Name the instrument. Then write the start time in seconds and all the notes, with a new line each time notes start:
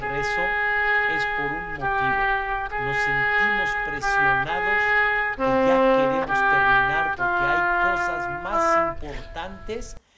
oboe
0.00 G#4
1.80 G4
2.70 G#4
4.01 G4
4.47 G#4
5.37 C4
6.27 G4
7.17 F4
8.50 E4